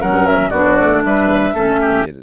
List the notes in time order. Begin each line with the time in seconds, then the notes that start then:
0.00 F#3 C#4 A#4 F#5
0.26 E5
0.49 B3 D4 F#4 D5
0.79 A3
1.04 G3 B4 E5
1.53 A3 C#4 A4
1.80 G4